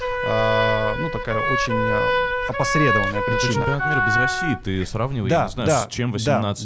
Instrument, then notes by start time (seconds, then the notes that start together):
oboe
0.00 B4
1.29 C#5
1.68 B4
2.52 C#5
3.13 B4
3.54 A#4
3.78 F#4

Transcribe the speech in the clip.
а, ну, такая очень а, опосредованная причина. Но это чемпионат мира без России, ты сравниваешь, да, не знаю, да, с чем 18